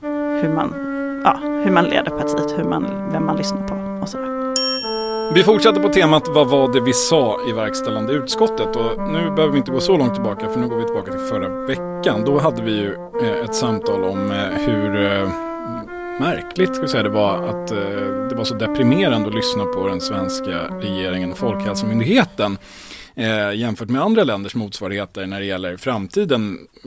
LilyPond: \new Staff \with { instrumentName = "bassoon" } { \time 4/4 \tempo 4 = 87 d'4 cis'4 d'4 d4 | g2 c'4 a4 | d'4 b2 c'4 | a4 g4 f8 g8 a8 ais8 |
c'4 f2 ais8 a8 | ais8 c'8 d'4 e'4 f'4 | c'4 f4 c'4 d'4 | b4 c'4 fis4 g4 | }